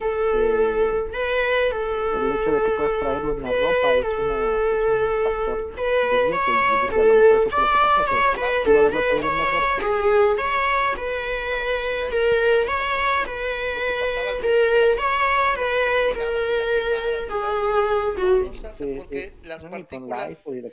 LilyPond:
\new Staff \with { instrumentName = "viola" } { \time 4/4 \tempo 4 = 104 a'2 b'4 a'4~ | a'2 b'4 a'4~ | a'2 b'4 cis''4 | a'4 d''4 cis''8 b'8 a'8 b'8 |
cis''4 gis'4 cis''4 b'4~ | b'4 ais'4 cis''4 b'4~ | b'4 ais'4 cis''4 b'4 | ais'2 gis'4. fis'8 | }